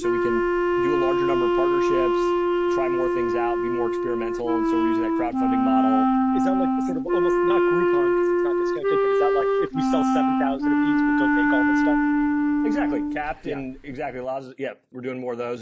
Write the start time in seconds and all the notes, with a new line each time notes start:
0.00 F4
4.43 E4
5.29 C4
7.05 F4
8.80 G4
9.70 C4
10.58 D4